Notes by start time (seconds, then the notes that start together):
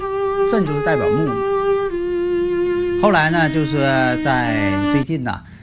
0.00 G4
0.66 G#4
1.26 G4
1.89 F4
3.18 D#4
4.44 D4